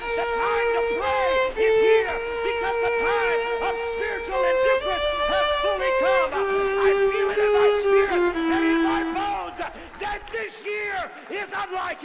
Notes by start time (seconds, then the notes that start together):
0.00 A#4
1.00 C5
1.56 A4
2.04 A#4
4.31 C5
4.81 D5
5.78 C5
6.33 G4
7.34 G#4
7.83 G4
8.09 F4
8.34 E4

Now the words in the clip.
The time to pray is here because the time of spiritual indifference has fully come. I feel it in my spirit and in my bones that this year is unlike